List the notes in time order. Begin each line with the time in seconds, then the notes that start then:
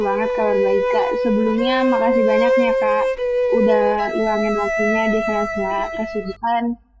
0.00 B4
1.56 C5
3.17 B4
3.97 E5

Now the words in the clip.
banget kabar baik Kak. Sebelumnya makasih banyak nih ya Kak. Udah luangin waktunya di sela-sela kesibukan